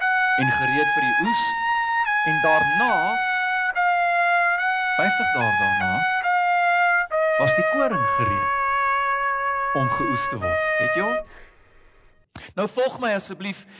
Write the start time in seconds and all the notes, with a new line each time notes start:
0.00 F#5
0.41 G#5
1.24 A#5
2.05 G#5
2.89 F#5
3.75 F5
4.58 F#5
5.40 G#5
5.80 F#5
6.23 F5
7.11 D#5
7.90 C#5
10.40 D#5